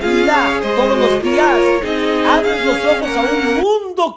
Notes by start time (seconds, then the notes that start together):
0.00 C#4 F4 G#4 F5
0.30 G#4 C#5
0.60 G#3 C5 D#5
0.91 F#4
1.20 A#3 F4 A#4 C#5
1.81 C4 D#4 G#4 D#5
2.43 C#4 F5
3.02 A#3 A#4 F#5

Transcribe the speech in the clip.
vida todos los días, abres los ojos a un mundo